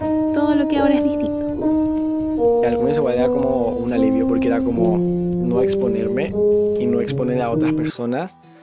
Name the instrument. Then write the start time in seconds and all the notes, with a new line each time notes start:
tuba
0.00 D#4
0.78 D4
1.60 D#4
2.37 A#3
3.17 B3
3.94 C4
4.76 F3
5.52 G3
6.32 G#3
7.07 C#3
7.52 D#3